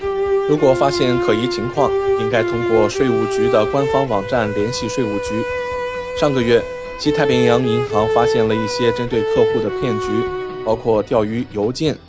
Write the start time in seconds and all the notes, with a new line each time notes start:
0.00 G4
0.57 F4
1.75 G4
2.33 F4
2.93 G4
3.78 A4
4.08 B4
7.04 A4
7.63 G#4
7.90 A4
8.49 B4
9.10 A4
9.67 F#4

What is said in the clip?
如果发现可疑情况，应该通过税务局的官方网站联系税务局。上个月，西太平洋银行发现了一些针对客户的骗局，包括钓鱼邮件。